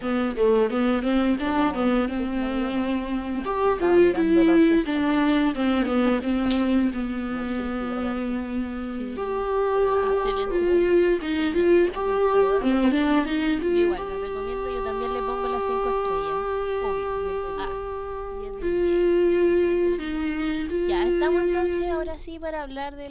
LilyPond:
\new Staff \with { instrumentName = "viola" } { \time 4/4 \tempo 4 = 87 b8 a8 b8 c'8 d'8 b8 c'4~ | c'4 g'8 f'8 e'4 d'4 | c'8 b8 c'4 b2~ | b4~ b16 g'2 f'8.~ |
f'16 dis'8 f'8 g'4 c'8 d'8 dis'8 f'16~ | f'16 g'2.~ g'8.~ | g'2. f'4~ | f'4 dis'4 f'2 | }